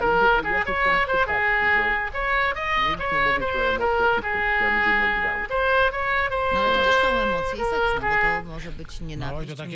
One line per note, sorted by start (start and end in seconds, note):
0.00 0.42 A#4
0.43 0.64 G#4
0.65 1.07 C#5
1.07 1.26 C5
1.26 2.10 G#4
2.13 2.55 C#5
2.55 2.97 D#5
2.99 3.40 C#5
3.40 3.79 C5
3.79 4.21 A#4
4.22 5.48 G#4
5.50 5.91 C5
5.91 6.30 C#5
6.30 7.56 C5
7.58 8.00 A#4
8.01 8.43 G#4